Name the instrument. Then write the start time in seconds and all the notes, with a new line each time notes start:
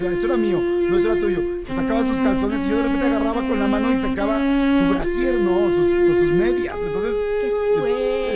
viola
0.00 F4
1.67 C4
2.50 C#4
3.33 C4
4.17 C#4
5.02 F4
6.70 G#4